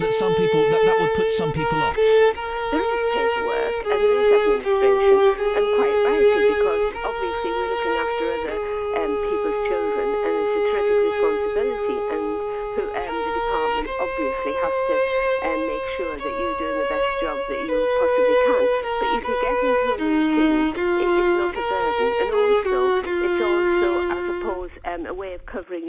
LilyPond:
\new Staff \with { instrumentName = "violin" } { \time 4/4 \tempo 4 = 78 a'2 ais'8 a'8 ais'4~ | ais'4 gis'4 g'4 gis'4~ | gis'4 ais'2 gis'4~ | gis'1~ |
gis'4 ais'4 c''2~ | c''4 cis''2 b'4~ | b'8 ais'8 b'4 dis'4 f'4 | ais'4 gis'8 fis'8 f'2 | }